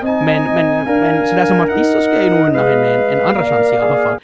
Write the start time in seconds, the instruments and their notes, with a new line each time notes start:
0.00 tuba C4, trombone D#4, horn D#5, trumpet G#5
0.85 tuba D4, trombone A#4, horn F5
1.68 tuba D#4, horn D#5, trumpet F#5
2.53 tuba G#3, trombone B4, trumpet F5
3.34 tuba A#3, trombone A#4, horn D5
3.80 trombone G#4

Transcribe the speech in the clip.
Men, men, men sådär som artist så ska jag ju nog unna henne en, en andra chans i alla fall.